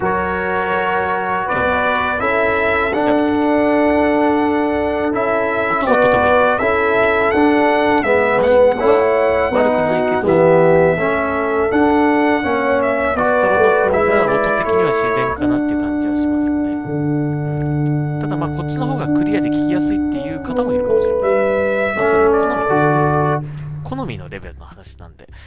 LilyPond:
<<
  \new Staff \with { instrumentName = "trumpet" } { \time 4/4 \tempo 4 = 82 cis''2 d''4 e''4 | fis''2. e''4 | d''4 e''4 fis''4 e''8 fis''8~ | fis''2 e''2 |
fis''4. e''8 d''4 e''8 d''8 | cis''4 fis''2.~ | fis''1~ | fis''4 e''4. d''4. | }
  \new Staff \with { instrumentName = "horn" } { \time 4/4 ais'2 b'4 a'4~ | a'1 | b'4 a'2 b'4 | cis''4 b'8 fis'8 g'4 a'4~ |
a'4 cis''4 b'2 | a'1~ | a'1 | b'2 a'2 | }
  \new Staff \with { instrumentName = "trombone" } { \time 4/4 fis'2. e'4 | d'2. e'4 | fis'4 e'4 d'4 b4 | e'4 dis'4 b4 cis'4 |
d'4 cis'4 fis'4 e'4~ | e'4 d'2.~ | d'1~ | d'2 cis'4 fis'4 | }
  \new Staff \with { instrumentName = "tuba" } { \time 4/4 fis2 b4 cis'4 | d'2. cis'4 | b4 cis'4 d'4 gis4 | a4 b4 e4 a4 |
d'4 ais4 b8 a8 gis4 | a4 d'2 d4~ | d2 d'4. cis'8 | b8 a8 g4 a4 d4 | }
>>